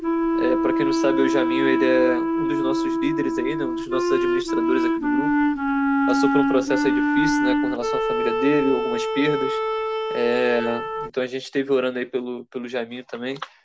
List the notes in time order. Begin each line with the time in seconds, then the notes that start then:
0.00 E4
3.88 F4
4.44 E4
4.99 D4
5.55 C#4
6.66 D4
7.79 A4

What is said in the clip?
É, Para quem não sabe, o Jaminho ele é um dos nossos líderes aí, né, um dos nossos administradores aqui do grupo passou por um processo difícil, né, com relação à família dele, algumas perdas. É, então a gente esteve orando aí pelo, pelo Jaminho também.